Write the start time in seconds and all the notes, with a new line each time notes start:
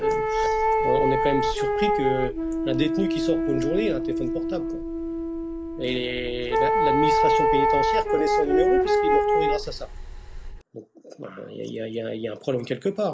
0.00 A4
1.55 G#4
2.29 E4
6.50 A4
8.05 G#4
8.45 F#4
8.85 G#4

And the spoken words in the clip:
on est quand même surpris que un détenu qui sort pour une journée a un téléphone portable, quoi. Et l'administration pénitentiaire connaît son numéro puisqu'ils l'ont retrouvé grâce à ça. Il y, y, a un problème quelque part.